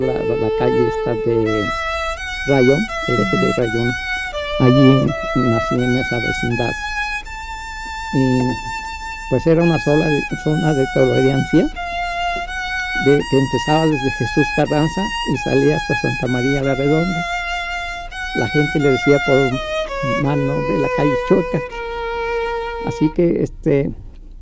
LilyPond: \new Staff \with { instrumentName = "violin" } { \time 4/4 \tempo 4 = 83 a'2 e''4 fis''4 | e''4 fis''4 d''4 e''4 | fis''4 gis''4 a''2~ | a''4~ a''16 gis''4 fis''4.~ fis''16~ |
fis''16 f''4 fis''4 ais''4 gis''8.~ | gis''16 ais''4 gis''4~ gis''16 fis''8 f''4~ | f''4 fis''4 f''4 dis''8 cis''8 | b'2 ais'2 | }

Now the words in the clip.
la, calle está de Rayón, el eje de Rayón. Allí nací en esa vecindad. Y pues era una sola zona de tolerancia de, que empezaba desde Jesús Carranza y salía hasta Santa María la Redonda. La gente le decía por mal nombre la calle Chueca. Así que este